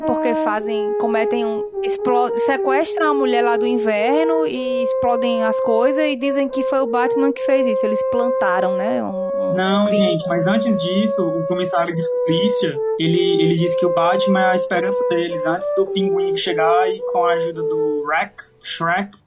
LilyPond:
\new Staff \with { instrumentName = "horn" } { \time 4/4 \tempo 4 = 106 dis'4 gis'2 g'8 gis'8 | ais'8 g'8 gis'2 ais'4 | c''2. cis''8 c''8 | ais'4 c''2. |
cis''4 dis''4 cis''2~ | cis''4 b'4. a'8 g'4 | c''2 b'4 c''8 d''8 | g'4 a'4 b'4 a'4 | }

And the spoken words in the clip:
porque fazem, cometem um. Explo, sequestram a mulher lá do inverno e explodem as coisas e dizem que foi o Batman que fez isso. Eles plantaram, né? Um, um Não, crime. gente, mas antes disso, o comissário de justiça, ele, ele disse que o Batman é a esperança deles, antes do pinguim chegar e com a ajuda do Wreck, Shrek,